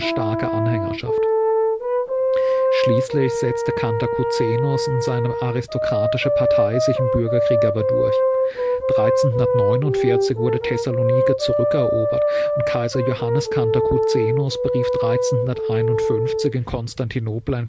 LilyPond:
\new Staff \with { instrumentName = "horn" } { \time 4/4 \tempo 4 = 116 e'2 a'4. b'8 | c''2 ais'2~ | ais'2. dis''4 | d''4 dis''8 c''8 d''4 c''4~ |
c''8 b'8 c''4 b'4 g'4 | a'8 ais'8 c''4 d''2~ | d''4 c''8 ais'8 a'2 | b'2 a'2 | }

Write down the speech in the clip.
starke Anhängerschaft. Schließlich setzte Kantakuzenos und seine aristokratische Partei sich im Bürgerkrieg aber durch. 1349 wurde Thessalonike zurückerobert und Kaiser Johannes Kantakuzenos berief 1351 in Konstantinopel ein